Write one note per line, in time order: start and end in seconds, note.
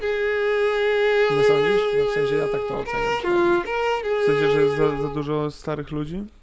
0.00 2.84 G#4
2.85 3.23 A#4
3.23 3.64 F4
3.65 4.02 A#4
4.02 5.24 G#4